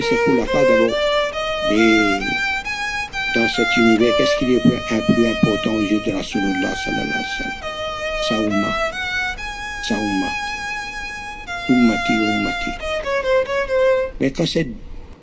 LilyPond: \new Staff \with { instrumentName = "violin" } { \time 4/4 \tempo 4 = 136 ais'4 c''4 d''4 dis''4 | f''4 g''4 gis''4 g''4 | f''4 d''4 dis''2~ | dis''2~ dis''16 g''4.~ g''16~ |
g''4~ g''16 dis''2 e''8.~ | e''16 fis''4 gis''2~ gis''8.~ | gis''2 f''2~ | f''4 dis''8 cis''8 c''8 cis''8 c''4 | }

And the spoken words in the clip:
ces khulafas d'abord, des, dans cet univers, qu'est-ce qui est un plus important aux yeux de Rasulullah sallallahu alayhi wa sallam? Sa umma. Sa umma. Ummati, ummati. Mais quand cette